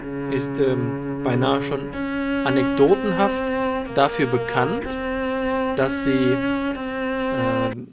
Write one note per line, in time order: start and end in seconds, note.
0.00 1.93 C#3
1.93 2.89 C#4
2.89 3.85 C4
3.85 4.82 A#3
4.84 5.78 C4
5.78 6.75 C#4
6.75 7.72 C4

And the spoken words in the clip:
ist ähm, beinahe schon anekdotenhaft dafür bekannt, dass sie, äh,